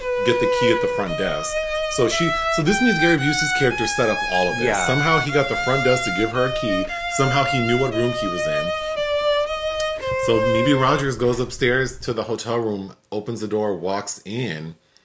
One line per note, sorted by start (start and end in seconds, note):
0.00 1.05 B4
1.06 2.11 D#5
2.11 2.63 E5
2.65 3.17 G5
3.17 3.70 F#5
3.70 4.75 G#5
4.75 5.27 F#5
5.27 6.32 F5
6.35 6.87 D#5
6.88 7.91 F5
7.91 8.96 D#5
8.96 9.46 D5
9.46 9.99 D#5
10.01 11.06 C5